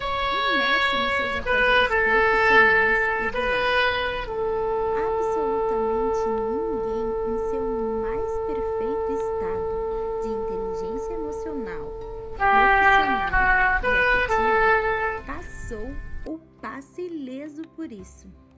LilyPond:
\new Staff \with { instrumentName = "oboe" } { \time 4/4 \tempo 4 = 126 cis''2. b'4 | a'2. b'4~ | b'4 a'2.~ | a'1~ |
a'1~ | a'1~ | a'2 g'2 | fis'4 b'4 a'2 | }